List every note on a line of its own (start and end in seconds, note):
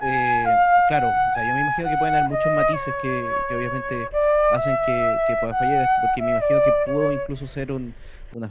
0.00 0.45 G#5
0.45 0.90 F5
0.90 1.34 F#5
1.34 1.80 G#5
1.83 2.29 F#5
2.30 2.73 D#5
2.73 4.10 C#5
4.12 4.56 D5
4.56 5.47 E5
5.49 6.18 F#5
6.19 6.40 E5
6.40 6.86 D5
6.86 7.31 C#5